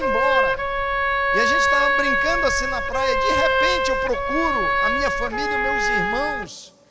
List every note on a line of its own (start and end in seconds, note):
0.00 0.57 C5
0.57 2.92 C#5
2.92 4.10 C5
4.12 5.29 C#5
5.31 6.46 G#4